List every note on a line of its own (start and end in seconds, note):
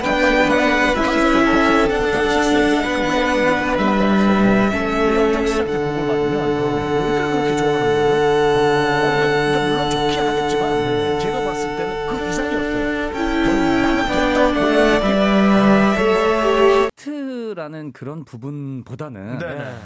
0.00 0.94 B3
0.00 0.96 D4
0.00 1.42 B4
0.00 0.50 G5
0.50 0.95 F#5
0.95 1.89 C#4
0.95 1.90 E4
0.95 1.88 E5
1.45 2.83 A4
1.89 2.83 D4
1.89 4.69 D4
1.89 3.77 F#5
2.83 3.78 B3
2.83 4.70 B4
3.77 4.71 G3
3.77 5.64 E5
4.69 5.65 A3
4.69 5.63 C#4
4.69 14.09 A4
5.63 12.17 D3
5.63 13.13 D4
5.63 13.13 F#5
12.17 13.11 D4
13.12 14.06 C#4
13.12 14.08 E4
13.12 14.54 G5
14.07 14.54 B3
14.07 15.00 D4
14.07 15.97 D5
14.54 15.01 A3
14.54 15.01 F#5
15.00 15.96 G3
15.00 15.94 B4
15.00 16.89 E5
15.95 16.89 A3
15.95 16.41 A4
15.95 16.89 C#5
16.41 16.88 G4